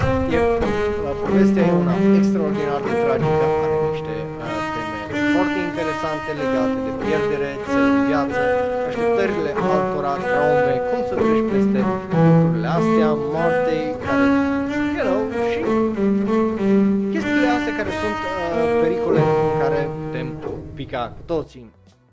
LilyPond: \new Staff \with { instrumentName = "double bass" } { \time 4/4 \tempo 4 = 94 c'8 ais8 gis4 g8 f8 g4 | gis8 ais8 dis2 dis'4 | d'4 dis'4 c'4 gis4 | cis'4 b4 ais8 gis8 fis4 |
b4. a8 g8 fis8 e4 | a4 b4 cis'4 d'8 c'8 | ais8 a8 g8 a8 g4 d'4 | dis'4 ais4 dis2 | }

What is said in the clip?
E po- uh, povestea e una extraordinar de tragică, are niște uh, teme foarte interesante legate de pierdere, cel în viață, așteptările altora, traume, cum să treci peste lucrurile astea, moarte care you know, și chestiile astea care sunt uh, pericole în care putem pica cu toții.